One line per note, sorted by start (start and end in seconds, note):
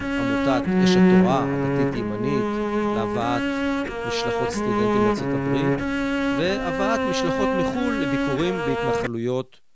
0.00 0.64 C#4
0.65 1.28 F#3
1.28 1.93 C#3
1.95 3.21 G#3
3.21 3.86 C#4
3.88 4.52 A#3
4.53 5.17 G#3
5.17 5.78 C#3
5.78 6.43 C#4
6.46 7.74 C4
7.74 8.39 C#4
8.40 9.04 A#3